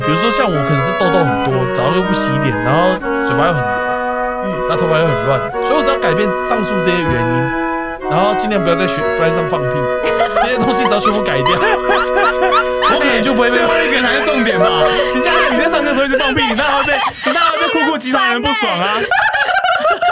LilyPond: <<
  \new Staff \with { instrumentName = "flute" } { \time 4/4 \tempo 4 = 120 dis''4 e''4 fis''4 cis''4 | dis''4 b'4 cis''4 dis''4~ | dis''2 e''4 fis''8 e''8 | dis''2 gis''2 |
fis''4 e''2 dis''4~ | dis''8 e''8 fis''4 dis''2~ | dis''1 | e''4 fis''4 dis''4 e''4 | }
  \new Staff \with { instrumentName = "oboe" } { \time 4/4 c''4 cis''4. b'8 ais'4~ | ais'4 gis'4 fis'2~ | fis'4 b'2 cis''4 | b'1 |
c''4 cis''2 b'4~ | b'4 cis''4 b'2~ | b'1~ | b'4 cis''4 b'2 | }
  \new Staff \with { instrumentName = "clarinet" } { \time 4/4 gis'2 cis'4 fis'4 | dis'2 cis'4 b4~ | b4 fis'4 gis'4 fis'4~ | fis'2 e'2 |
fis'4 gis'4 fis'2 | gis'4 fis'2.~ | fis'1 | gis'4 fis'2 e'4 | }
  \new Staff \with { instrumentName = "bassoon" } { \time 4/4 gis4 cis'8 b8 ais8 gis8 fis4 | g4 gis4 ais4 b4~ | b4. ais8 gis4 ais4 | b4 b,4 e4 e'4 |
dis'4 cis'4 ais4 b4 | ais8 gis8 ais4 b2~ | b2. ais4 | gis4 ais4 b4 gis4 | }
>>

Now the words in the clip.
比如说像我可能是痘痘很多，早上又不洗脸，然后嘴巴又很油，嗯，然后头发又很乱，所以我只要改变上述这些原因，然后尽量不要在学班上放屁，这些东西只要全部改掉，我可能就不会被最后一个才是重点吧？你现在你在上课的时候一直放屁，你当然会被你当然会被酷酷集团人不爽啊！